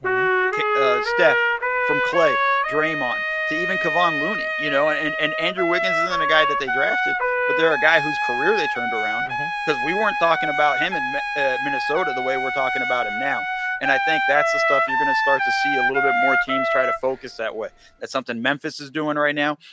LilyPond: \new Staff \with { instrumentName = "trumpet" } { \time 4/4 \tempo 4 = 113 fis'4 gis'4 ais'4 b'4 | cis''4 dis''2.~ | dis''2~ dis''8 e''4 cis''8~ | cis''8 fis''4 b'4 gis''4.~ |
gis''8 fis''4 gis''2 fis''8~ | fis''8 gis''2 fis''4.~ | fis''2 g''4 e''4 | a''4 g''4 f''4 e''4 | }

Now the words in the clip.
Mm-hmm. Uh, Steph from Clay, Draymond, to even Kevon Looney, you know, and, and Andrew Wiggins isn't a guy that they drafted, but they're a guy whose career they turned around Mm-hmm. because we weren't talking about him in uh, Minnesota the way we're talking about him now. And I think that's the stuff you're going to start to see a little bit more teams try to focus that way. That's something Memphis is doing right now.